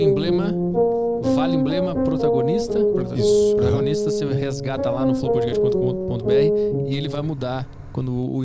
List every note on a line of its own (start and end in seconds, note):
0.00 0.24 G3
0.26 0.73 F3
0.73 1.22 A#3
1.23 1.69 C4
1.69 1.93 C#4
1.95 2.19 C4
2.19 2.68 A#3
2.68 2.91 G#3
2.91 3.16 F#3
3.17 4.27 G#3
4.27 4.76 C#3
4.76 4.98 C#4
4.98 5.22 C4
5.25 5.49 A#3
5.50 5.71 G#3
5.71 6.20 F#3
6.24 6.71 G#3
6.71 7.20 C#3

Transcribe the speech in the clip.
emblema, vale emblema protagonista. Prota- Isso, Protagonista você resgata lá no flowpodcast.com.br e ele vai mudar quando o